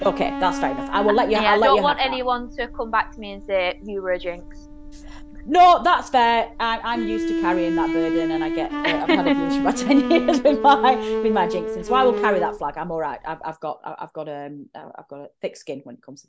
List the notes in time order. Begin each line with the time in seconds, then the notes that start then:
0.00 C#4
1.38 D4
6.95 E4
8.70 D4
9.05 C#4
9.74 B3
10.45 A3
11.85 G#3